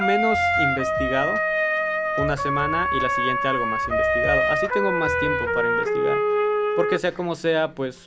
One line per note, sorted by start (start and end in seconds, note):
0.00 0.78 F5
0.78 2.34 D#5
2.37 3.90 C#5
3.90 4.68 D#5
4.70 5.46 B4
5.46 5.85 A#4
5.85 7.02 G#4